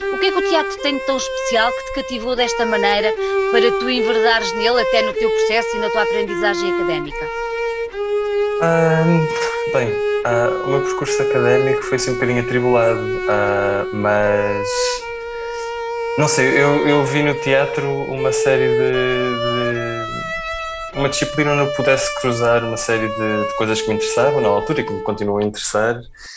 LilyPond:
\new Staff \with { instrumentName = "violin" } { \time 4/4 \tempo 4 = 76 g'4 c''2 ais'8. a'16 | g'4 a'8 ais'8 c''8 a'8 ais'4 | f'4 ais'4 gis'4 ais'4~ | ais'8 gis'8 fis'4 gis'4 fis'4~ |
fis'2 b'4 ais'4~ | ais'2. a'4 | d''4 e''4. d''4.~ | d''4 cis''4 a'2 | }